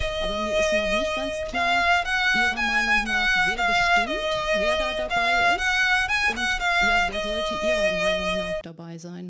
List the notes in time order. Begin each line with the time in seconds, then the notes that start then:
0.00 D#5
1.53 F5
2.04 F#5
2.56 G#5
3.05 F#5
3.57 F5
4.06 D#5
5.10 F5
5.57 F#5
6.08 G#5
6.36 F#5
6.59 F5
7.12 D#5